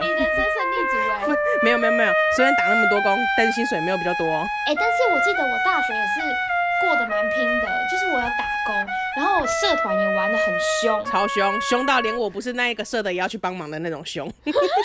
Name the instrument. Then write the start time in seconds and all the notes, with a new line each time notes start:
trumpet
0.00 D#5
0.58 C5
1.21 D5
1.79 D#5
2.38 F5
2.95 G5
3.54 G#5
4.75 F5
5.34 F#5
5.90 G#5
6.19 F#5
6.49 F5
7.09 D#5
7.66 F#5
8.25 G#5
8.86 F#5
9.12 G#5
9.43 E5
9.87 D#5
11.04 C#5